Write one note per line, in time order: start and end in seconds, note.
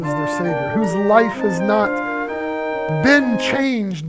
0.00 0.45 D4
0.00 0.46 F4
0.00 1.36 D5
0.00 0.43 A5
0.43 0.67 A#3
0.43 0.92 D4
0.43 0.77 G5
0.70 0.89 A3
0.80 1.37 A#5
0.89 1.33 G3
0.89 1.15 G4
1.15 1.37 F4
1.33 1.79 C4
1.33 1.82 D#4
1.33 2.04 C5
1.33 1.59 A5
1.59 1.82 G5
1.81 2.27 D4
1.81 2.27 F4
1.81 2.27 F5
2.04 3.18 A#4
2.27 3.64 D#4
2.27 2.71 D#4
2.27 3.16 G5
2.71 3.17 C#4
3.16 3.64 C4
3.16 3.64 C5
3.16 3.61 G#5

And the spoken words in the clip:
as their Savior, whose life has not been changed